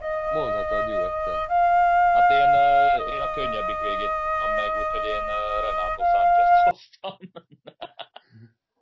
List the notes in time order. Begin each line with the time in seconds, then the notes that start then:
0.00 D#5
1.48 F5
2.98 D#5
5.98 F5